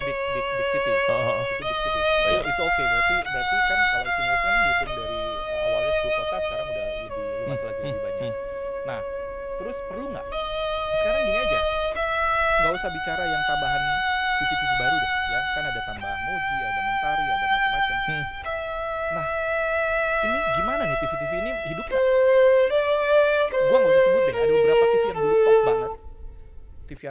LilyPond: \new Staff \with { instrumentName = "violin" } { \time 4/4 \tempo 4 = 74 cis''2 dis''4 f''4 | fis''4 f''4 dis''2~ | dis''8. cis''2.~ cis''16~ | cis''8. dis''2 e''4 fis''16~ |
fis''2.~ fis''8. g''16~ | g''2~ g''8. e''4~ e''16~ | e''2. c''4 | d''4 c''4 ais'4 a'4 | }